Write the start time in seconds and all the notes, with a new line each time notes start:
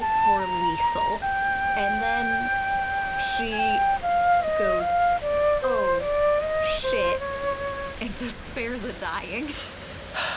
0.00 A5
0.38 A#5
1.20 G5
3.50 G#5
3.58 G5
4.01 F5
4.41 D#5
4.79 F5
5.21 D5
5.61 C5
6.00 D5
6.39 D#5
6.82 C5
7.19 C#5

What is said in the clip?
for lethal, and then she goes, oh shit, and to spare the dying.